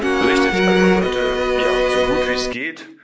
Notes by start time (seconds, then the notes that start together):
0.00 A#3 C#4 F#4 F#5
0.52 F#3 F#4 A#4
1.00 B3 B4 D#5